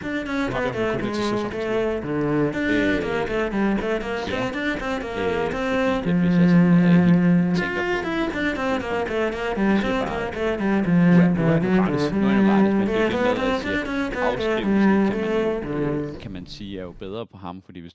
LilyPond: \new Staff \with { instrumentName = "cello" } { \time 4/4 \tempo 4 = 119 d'8 cis'8 b8 a8 gis4 a4 | d4 d'4 ais8 a8 g8 a8 | ais8 c'8 d'8 c'8 ais4 c'4 | f2. f'4 |
e'8 d'8 c'8 ais8 a8 ais8 g8 c'8 | ais8 a8 g8 f4 e8 fis8 d8 | g4. a8 b8 c'8 d'8 cis'8 | b8 a8 g4 a4 d4 | }